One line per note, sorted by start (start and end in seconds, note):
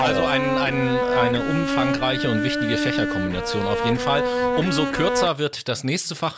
0.00 0.66 C4
0.69 1.35 B3
1.36 1.98 C#4
1.98 3.29 D4
3.33 3.96 A#3
3.96 4.62 B3
4.64 4.94 C#4
4.94 5.27 B3